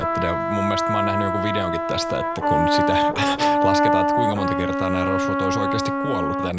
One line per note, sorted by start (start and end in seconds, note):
0.00 2.41 E4
2.41 3.13 D4
3.14 3.38 C#4
3.38 4.35 D4
4.36 6.52 C#4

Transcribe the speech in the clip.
että ne, mun mielestä mä oon nähnyt jonkun videonkin tästä, että kun sitä lasketaan, että kuinka monta kertaa nämä rosvot olisi oikeasti kuollut tämän